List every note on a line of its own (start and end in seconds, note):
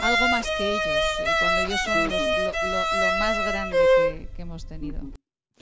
0.00 0.41 F5
0.44 1.25 D#5
1.25 1.66 E5
1.70 1.86 F#5
1.86 2.07 E5
2.09 2.51 D#5
2.53 3.71 E5
3.71 4.13 C5